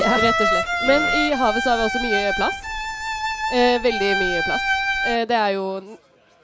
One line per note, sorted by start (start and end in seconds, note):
0.00 0.65 E5
0.66 1.30 F5
1.32 2.61 G5
2.63 3.89 A5
3.89 5.16 G5